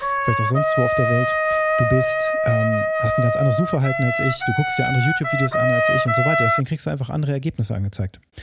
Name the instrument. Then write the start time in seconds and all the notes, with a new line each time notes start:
trumpet
0.00 C#5
0.54 D#5
3.82 E5
4.40 F#5
5.23 E5
5.51 D#5
6.07 E5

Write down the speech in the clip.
vielleicht auch sonst wo auf der Welt. Du bist, ähm, hast ein ganz anderes Suchverhalten als ich. Du guckst dir andere YouTube-Videos an als ich und so weiter. Deswegen kriegst du einfach andere Ergebnisse angezeigt.